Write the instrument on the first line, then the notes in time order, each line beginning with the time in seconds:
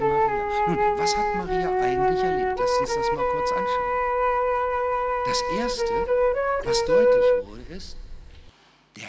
flute
0.00 A4
0.28 G#4
1.43 F#4
2.56 B4
2.87 A#4
3.17 B4
5.77 A#4
6.06 B4
6.34 C#5
6.65 A#4
6.87 B4